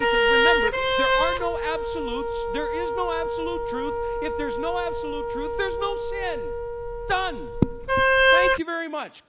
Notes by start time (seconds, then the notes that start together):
0.00 A#4
0.72 C5
1.40 A#4
7.88 C5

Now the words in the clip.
Because remember, there are no absolutes, there is no absolute truth. If there's no absolute truth, there's no sin. Done. Thank you very much.